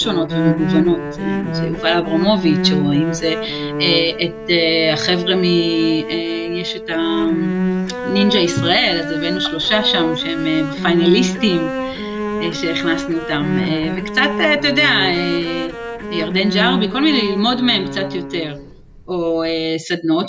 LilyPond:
\new Staff \with { instrumentName = "cello" } { \time 4/4 \tempo 4 = 103 d8 e8 fis8 d8 g8 e8 a8 g8 | fis4 e8 a8 d4 a4~ | a1 | gis8 fis4 b4 cis'8 d'4~ |
d'8 b4 cis'4 fis4 c'8~ | c'8 gis4 cis'4 ais8 fis8 dis16 fis16 | gis4 cis4 cis'8 c'8 ais8 gis8 | fis4 gis4 cis2 | }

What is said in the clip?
שונות ומגוונות, uh, אם זה יובל אברמוביץ', או אם זה uh, את uh, החבר'ה מ... Uh, יש את ה... נינג'ה ישראל, אז הבאנו שלושה שם שהם פיינליסטים, אה, שהכנסנו אותם, אה, וקצת, אה, אתה יודע, ירדן ג'רבי, כל מיני ללמוד מהם קצת יותר, או סדנאות